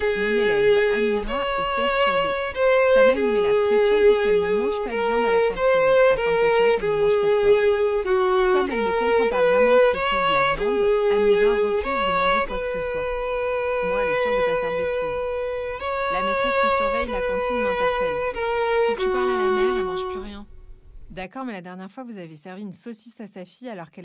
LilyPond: \new Staff \with { instrumentName = "violin" } { \time 4/4 \tempo 4 = 95 gis'2 cis''2 | c''4 gis'2~ gis'8. ais'16~ | ais'8. c''4 ais'4 gis'4~ gis'16~ | gis'8. fis'4 ais'4 b'4 cis''16~ |
cis''8. gis'2 cis''4 b'16~ | b'1~ | b'4 cis''2 b'4~ | b'4 ais'4 fis'2 | }